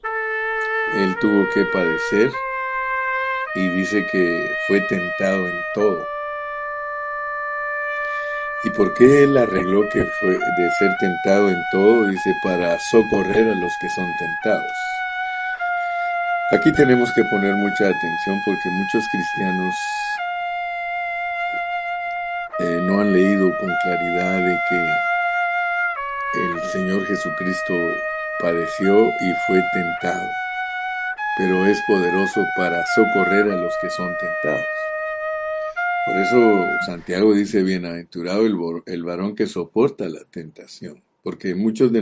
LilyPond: \new Staff \with { instrumentName = "trumpet" } { \time 4/4 \tempo 4 = 52 a'4 ais'4 c''4 dis''4~ | dis''4 d''2.~ | d''8 dis''8 f''8 fis''4 gis''4.~ | gis''8 fis''4 f''4 fis''4 gis''8~ |
gis''4. f''2 dis''8~ | dis''8 f''2 cis''8 dis''4~ | dis''4 f''4 fis''4 gis''4 | fis''8 f''8 dis''2 f''4 | }